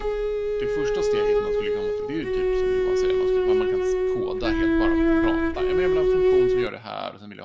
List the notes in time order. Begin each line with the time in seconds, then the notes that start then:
0.00 G#4
2.23 F#4
4.42 E4
5.56 F#4